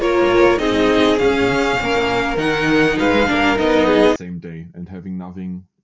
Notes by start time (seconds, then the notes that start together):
0.00 A#3 F4 A#4 C#5
0.58 C4 D#4 G#4 D#5
1.17 C#4 F5
1.80 A#3 A#4
2.37 D#3 D#4 F#5
2.98 G#3 B4 F5
3.26 A#3 D4 A#4
3.55 B3 D#4 D#5
3.86 G#4